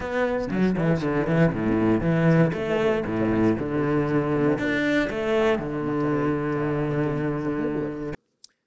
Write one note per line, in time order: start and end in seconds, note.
0.00 0.48 B3
0.50 0.76 F#3
0.76 1.01 E3
1.01 1.26 D3
1.26 1.52 E3
1.53 2.00 A2
2.00 2.51 E3
2.52 3.03 A3
3.06 3.56 A2
3.58 4.58 D3
4.58 5.09 D4
5.09 5.58 A3
5.58 8.13 D3